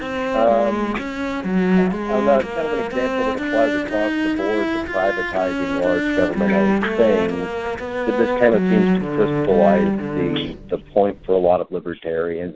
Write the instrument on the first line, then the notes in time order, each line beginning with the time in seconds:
cello
0.00 C4
0.47 G#3
0.98 C#4
1.44 F#3
1.91 G#3
2.42 A#3
2.91 C4
3.38 D4
3.88 D#4
4.37 E4
4.86 F4
5.36 C#4
5.83 D4
6.35 G3
6.81 A3
7.29 A#3
7.78 B3
8.52 F#3
9.01 D3
9.50 G3
9.98 D3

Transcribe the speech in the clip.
Um, I don't know. It's kind of an example that applies across the board to privatizing large government-owned things. But this kind of seems to crystallize the the point for a lot of libertarians,